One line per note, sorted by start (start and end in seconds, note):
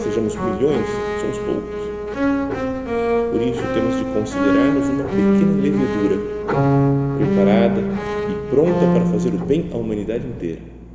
0.00 0.36 G#3
0.37 0.73 F#3
0.74 2.14 G#3
2.14 2.50 C#4
2.53 2.86 C4
2.86 3.58 A#3
3.60 4.30 C4
4.30 5.03 C#4
5.09 5.77 G3
5.77 6.49 G#3
6.52 7.23 C#3
7.23 7.95 G3
7.96 8.67 G#3
8.67 9.40 F3